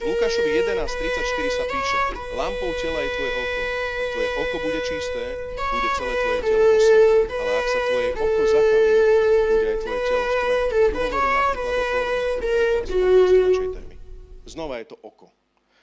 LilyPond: \new Staff \with { instrumentName = "viola" } { \time 4/4 \tempo 4 = 140 ais'2 b'2 | cis''4 b'2.~ | b'1~ | b'4 cis''4 b'4 a'4~ |
a'4 b'2 a'4~ | a'2. b'4~ | b'4 a'8 b'8 cis''4 b'4~ | b'4 ais'4 fis'2 | }